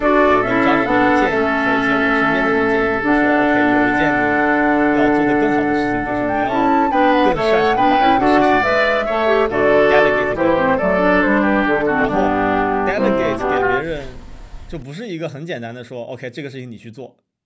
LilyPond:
<<
  \new Staff \with { instrumentName = "flute" } { \time 4/4 \tempo 4 = 139 d''4 e''4 fis''4 e''4~ | e''2. fis''4~ | fis''1~ | fis''2~ fis''8 g''8 a''4 |
g''8 fis''8 e''8 fis''8 g''4 fis''4 | e''2 d''2 | c''4 d''4 c''8 b'8 a'4 | g'2 e'4 g'4 | }
  \new Staff \with { instrumentName = "oboe" } { \time 4/4 a'1~ | a'1~ | a'1~ | a'1 |
b'4 cis''4 b'4 a'8 d''8~ | d''4 cis''4 a'2 | g'4 a'4. g'4 fis'8 | d'2 c'4 d'8 f'8 | }
  \new Staff \with { instrumentName = "clarinet" } { \time 4/4 fis'4 e'4 d'4 cis'4~ | cis'2. d'4~ | d'1~ | d'2. e'4 |
d'4 a'4 d'8 e'8 fis'4 | b'4 a'8 g'8 fis'2 | e'8 c'8 a8 d'2 c'8 | b2 g8 a8 b4 | }
  \new Staff \with { instrumentName = "bassoon" } { \time 4/4 d'4 cis'4 b4 a4~ | a2. d'4~ | d'4 d2.~ | d2 d'4 cis'4 |
b4 a4 b8 cis'8 d'4 | gis4 a4 d2 | e4 fis4 g4 d4 | g,2 c4 b,4 | }
>>